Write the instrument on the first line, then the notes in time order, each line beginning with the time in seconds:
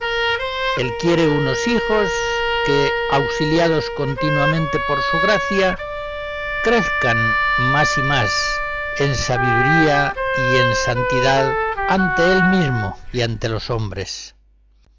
oboe
0.01 A#4
0.39 C5
0.81 A#4
4.16 C5
4.54 C#5
5.78 D5
9.33 G4
10.16 C5
10.94 B4
11.35 A4
11.75 G4
11.96 F#4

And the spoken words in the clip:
Él quiere unos hijos que, auxiliados continuamente por su gracia, crezcan más y más en sabiduría y en santidad ante Él mismo y ante los hombres.